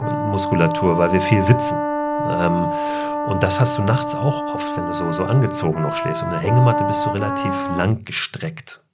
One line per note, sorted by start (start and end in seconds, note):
0.00 5.71 D4
5.72 6.44 E4
6.45 7.16 D4
7.16 7.87 C#4